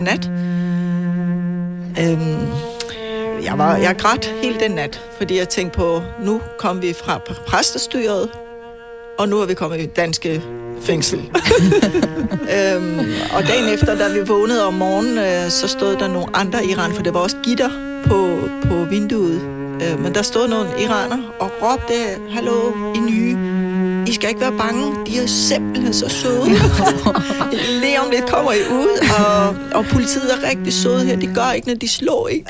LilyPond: \new Staff \with { instrumentName = "cello" } { \time 4/4 \tempo 4 = 61 f2 ais4 a8 g8 | a4 ais2.~ | ais2~ ais8 ais,4 dis8~ | dis8 dis'4 d'4 dis'4 c'8~ |
c'8 gis4 cis'2 cis8~ | cis8 b4 ais4 gis4 fis8~ | fis8 gis4 gis,4 cis4 cis'8 | b4 ais8 gis16 fis16 cis'4 fis4 | }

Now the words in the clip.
nat. Øhm, jeg, var, jeg grædt hele den nat, fordi jeg tænkte på, nu kom vi fra præstestyret, og nu er vi kommet i danske fængsel. øhm, og dagen efter, da vi vågnede om morgenen, øh, så stod der nogle andre iran, for det var også gitter på, på vinduet. Øh, men der stod nogle iraner og råbte, hallo, I nye, I skal ikke være bange. De er simpelthen så søde. Lige om lidt kommer I ud, og, og politiet er rigtig søde her. De gør ikke, når de slår ikke.